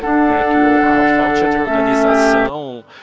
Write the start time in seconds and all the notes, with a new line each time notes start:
0.00 D4 A4 F#5
0.81 D3
1.65 A3 C#4 E5
2.06 G4